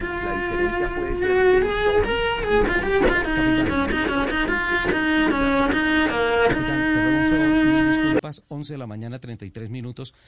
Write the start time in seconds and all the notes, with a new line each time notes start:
0.00 F4
1.22 F#4
1.62 G#4
2.04 A#4
2.43 G#4
2.68 F4
2.82 G4
3.09 F4
3.24 D#4
3.69 C#4
3.91 D#4
4.08 C#4
4.30 D#4
4.48 F4
4.91 D#4
5.30 C#4
5.72 D#4
6.09 A#3
6.52 D#4